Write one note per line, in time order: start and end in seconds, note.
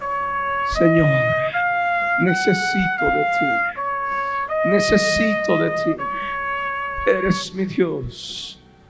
0.00 0.75 C#5
0.75 1.50 D#5
1.52 2.26 F5
2.26 2.98 F#5
2.98 3.73 F5
3.75 4.48 C#5
4.48 5.98 D#5
5.98 7.48 C#5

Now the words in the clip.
Señor, necesito de ti. Necesito de ti. Eres mi Dios,